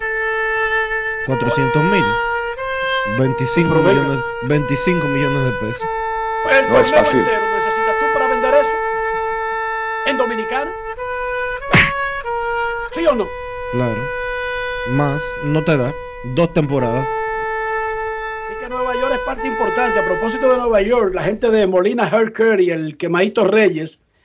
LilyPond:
\new Staff \with { instrumentName = "oboe" } { \time 4/4 \tempo 4 = 93 a'2 ais'2 | c''4 ais'2 b'4~ | b'4 a'2.~ | a'1~ |
a'4 b'4 cis''4 ais'4 | b'1~ | b'2 a'2~ | a'4 b'4 a'2 | }